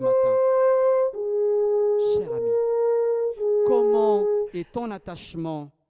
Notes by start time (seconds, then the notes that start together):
0.00 C5
1.13 G#4
2.26 A#4
3.36 G#4